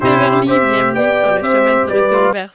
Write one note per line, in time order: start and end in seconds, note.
0.00 0.47 C3
0.00 0.46 E4
0.00 0.47 G4
0.00 0.46 C5
0.46 0.94 C4
0.46 2.12 G4
0.46 0.95 C5
0.46 0.94 E5
0.94 1.41 B3
0.94 1.42 D5
0.94 1.41 G5
1.41 1.88 C4
1.41 1.89 C5
1.41 1.87 E5
1.87 2.33 G3
1.87 2.33 B4
1.87 2.33 D5
2.12 2.33 F4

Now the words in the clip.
Beverly, bienvenue sur le chemin du retour vers